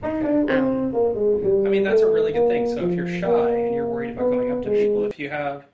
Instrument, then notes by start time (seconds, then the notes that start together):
tuba
0.02 D#4
0.23 D4
0.48 C4
0.93 A#3
1.14 G#3
1.43 G3
1.88 A3
2.33 A#3
2.79 F3
3.24 A#3
4.18 B3
4.64 G#3